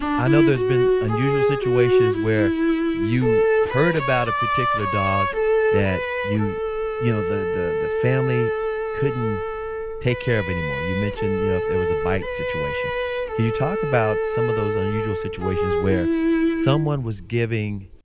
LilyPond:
\new Staff \with { instrumentName = "viola" } { \time 4/4 \tempo 4 = 113 d'8 e'8 fis'4 gis'4 fis'4 | e'2 a'4 b'8 cis''8 | d''4 cis''4 a'4 b'4 | a'1~ |
a'2. b'4~ | b'4 a'2 b'4~ | b'4 a'2.~ | a'4 gis'4 e'2 | }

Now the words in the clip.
i know there's been unusual situations where you heard about a particular dog that you you know the the the family couldn't take care of anymore. You mentioned you know if there was a bite situation. Can you talk about some of those unusual situations where someone was giving